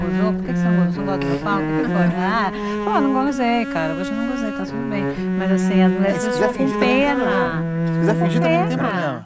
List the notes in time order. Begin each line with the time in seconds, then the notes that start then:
0.00 F#3
0.48 F3
0.95 C#3
1.41 D#3
1.87 F3
2.11 F#3
2.33 G#3
3.28 C#4
4.68 C#3
5.16 F#3
6.10 B3
6.54 G#3
7.04 B3
7.50 E3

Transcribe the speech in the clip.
gozou? Por que você não gozou? Você não gosta do meu pau? O que, que foi? Ah, pô, não gozei, cara. Hoje não gozei, tá tudo bem. Mas assim, as mulheres é, ficam com pena quiser fingir também não tem problema.